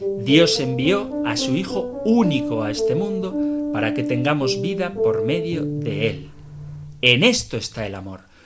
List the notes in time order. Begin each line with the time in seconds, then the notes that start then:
0.00 G3
0.28 A3
0.55 A#3
0.83 C4
1.10 D4
1.38 C4
1.69 B3
1.92 C#4
2.21 D4
2.75 A3
3.30 D4
4.40 G3
4.95 A3
5.51 D3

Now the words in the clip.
Dios envió a su Hijo único a este mundo para que tengamos vida por medio de Él. En esto está el amor,